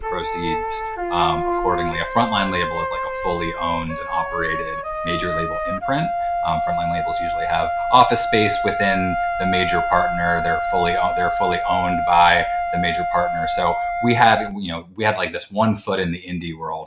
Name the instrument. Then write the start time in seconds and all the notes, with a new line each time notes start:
flute
0.01 A4
0.96 F4
1.91 C5
3.88 C#5
4.83 D#5
5.80 F5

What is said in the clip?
proceeds um, accordingly. A frontline label is like a fully owned and operated major label imprint. Um, frontline labels usually have office space within the major partner. They're fully they're fully owned by the major partner. So we had you know we had like this one foot in the indie world,